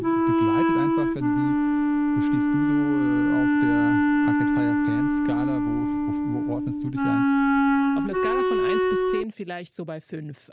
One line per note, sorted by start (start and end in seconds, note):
0.00 1.15 E4
1.16 6.93 D4
6.93 8.08 C#4
8.09 9.24 F#4